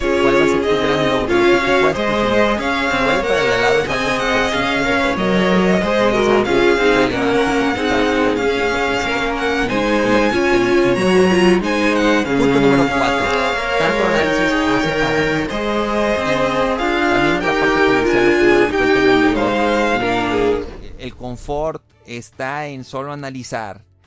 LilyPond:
<<
  \new Staff \with { instrumentName = "violin" } { \time 4/4 \tempo 4 = 93 cis''4 dis''4 f''4 dis''4 | f''4 fis''4 gis''8 fis''8 f''4 | dis''2 f''4 fis''4~ | fis''4 f''4. fis''8 gis''4~ |
gis''4 ais''4 gis''8 fis''8 f''4~ | f''2 g''2 | dis''2 f''4 g''4 | gis''4 g''4 f''2 | }
  \new Staff \with { instrumentName = "violin" } { \time 4/4 gis'2 cis''4 c''4 | cis''2 dis''4. cis''8~ | cis''4 c''8 ais'8 gis'4 ais'4 | gis'2 ais'4 c''4 |
cis''2 c''4 gis'4 | cis''1 | c''2 f'4 ais'4~ | ais'8 gis'8 g'4 c''4 ais'8 gis'8 | }
  \new Staff \with { instrumentName = "viola" } { \time 4/4 f'4 dis'4 f'8 fis'8 gis'4~ | gis'4 ais'4 gis'4. ais'16 b'16 | ais'4 gis'8 fis'8 f'8 dis'8 cis'4 | dis'4 cis'2 dis'4 |
f'4 fis'8 f'8 dis'4 cis'4 | gis'4 ais'4. gis'8 ais'4 | gis'2. g'4 | f'4 dis'2 d'4 | }
  \new Staff \with { instrumentName = "cello" } { \time 4/4 cis'4 c'4 cis'4 gis4 | cis'8 c'8 ais4 c'4 cis'4 | fis4 gis4 cis'8 c'8 ais4 | c'4 cis'4 ais4 gis4 |
cis'4 fis4 gis4 cis4 | cis'8 c'8 ais8 gis8 dis'4 dis4 | gis4 c'4 d'4 dis'4 | d'4 dis'4 gis4 ais4 | }
>>